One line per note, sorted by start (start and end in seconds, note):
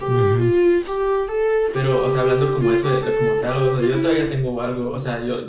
0.00 0.38 G4
0.38 0.82 F4
0.87 1.28 G4
1.28 1.72 A4
1.74 2.61 G4
2.61 2.82 F4
2.82 3.02 G4
3.02 3.46 A4
3.47 3.79 G4
3.79 3.90 F4
3.92 4.36 E4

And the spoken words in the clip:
vos. Pero, o sea, hablando como eso, como tal, o sea, yo todavía tengo algo, o sea, yo,